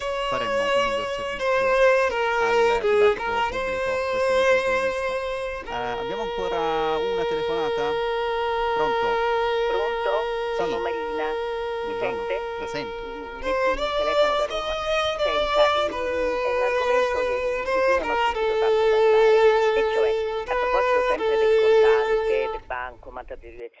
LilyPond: \new Staff \with { instrumentName = "violin" } { \time 4/4 \tempo 4 = 85 cis''2 c''4 ais'4 | gis'8 ais'8 c''2. | ais'1~ | ais'1~ |
ais'2. c''8 d''8~ | d''8 dis''4 d''4 b'4.~ | b'4 c''8 ais'8 a'2~ | a'4 b'4 a'2 | }